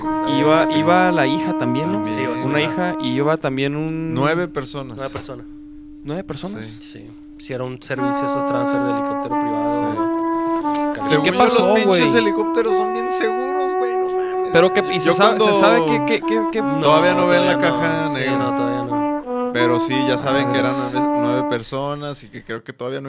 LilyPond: \new Staff \with { instrumentName = "saxophone" } { \time 4/4 \tempo 4 = 89 dis'1~ | dis'4 d'2.~ | d'2.~ d'8. cis'16~ | cis'4.~ cis'16 d'4 e'4 d'16~ |
d'16 cis'8 b4 e'4 fis'4~ fis'16~ | fis'2. e'8 d'8 | e'8 cis'8 d'2 cis'4 | d'8 b8 e'8 d'8 cis'4 d'4 | }